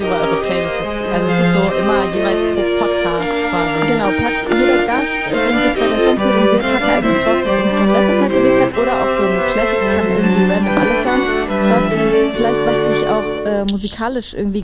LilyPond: <<
  \new Staff \with { instrumentName = "violin" } { \time 4/4 \tempo 4 = 141 dis''2. f''4 | dis''2 d''4. f''8~ | f''4. g''4 f''4 g''8~ | g''8 f''4 dis''4 d''4 f''8~ |
f''8 e''4 d''2 c''8~ | c''8 e''2.~ e''8 | a''4 g''4 fis''4 e''4~ | e''8 d''2.~ d''8 | }
  \new Staff \with { instrumentName = "violin" } { \time 4/4 ais'4 c''2.~ | c''2 ais'2~ | ais'1~ | ais'8 c''8 d''8 g'8 a'8 b'4 c''8 |
d''8 c''2 b'4 g'8~ | g'8 c''2.~ c''8~ | c''4 b'4 fis'4 b'4 | a'4 fis'2. | }
  \new Staff \with { instrumentName = "viola" } { \time 4/4 g'2 gis'2 | g'4 f'2~ f'8 d'8~ | d'4. dis'4 f'4 dis'8~ | dis'4 d'8 dis'8 f'8 g'4 c'8 |
d'8 e'8 f'8 g'8 d'8 g'8 f'8 e'8~ | e'8 g'2 a'4. | d'1 | cis'4 a2. | }
  \new Staff \with { instrumentName = "cello" } { \time 4/4 dis'8 cis'8 c'8 ais8 gis8 g8 f4 | c'4 a4 ais2~ | ais4. dis'4 d'4 dis'8~ | dis'8 a8 b8 c'4 g4 a8 |
b8 c'4 g2 c8~ | c8 c'4. b8 a8 g8 fis8~ | fis4 g8 a8 b8 a8 g4 | a4 d2. | }
>>